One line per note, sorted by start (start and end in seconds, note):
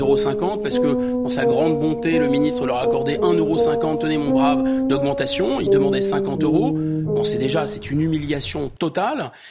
0.00 0.70 G#3
0.70 1.39 B3
1.39 2.10 A#3
2.11 2.81 B3
2.82 3.16 A#3
3.16 3.52 G#3
3.55 4.25 A#3
4.26 4.90 C4
4.90 5.60 C#4
5.64 6.34 G3
6.34 7.05 D#3
7.06 7.76 G#3